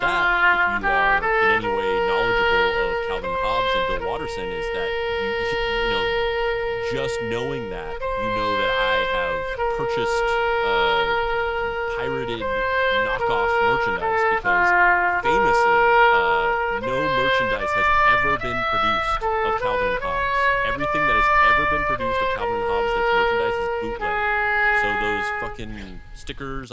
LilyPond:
\new Staff \with { instrumentName = "oboe" } { \time 4/4 \tempo 4 = 75 f'4 g'8 a'8 ais'2 | c''4 ais'2.~ | ais'2 c''2 | ais'2.~ ais'8 c''8~ |
c''8 ais'4 a'8 f'4 ais'4~ | ais'4 c''4 d''4 e''4 | a'8 b'8 cis''4 d''4. c''8 | ais'2 gis'2 | }